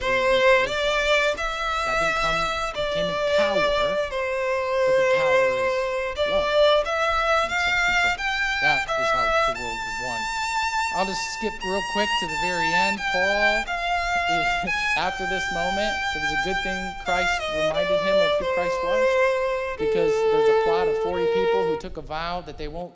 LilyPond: \new Staff \with { instrumentName = "violin" } { \time 4/4 \tempo 4 = 88 c''4 d''4 e''2 | d''2 c''2~ | c''4 d''4 e''4 f''4 | g''4 e''4 a''2~ |
a''4 ais''4 a''4 g''4 | f''4. gis''8 g''2~ | g''4 f''8 dis''8 d''4 c''4~ | c''4 a'2 ais'4 | }